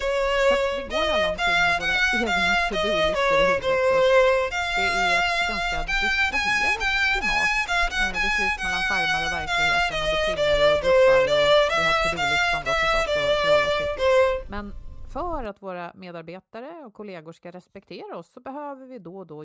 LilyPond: \new Staff \with { instrumentName = "violin" } { \time 4/4 \tempo 4 = 133 cis''2 dis''4 f''4 | fis''4 f''4 dis''4 cis''4 | c''2 f''2~ | f''4 g''4 gis''4 g''4 |
gis''4 f''8 fis''8 gis''4 fis''4~ | fis''4 f''4 dis''4 d''4 | c''4 d''4 e''4 f''4 | e''4 d''2 c''4 | }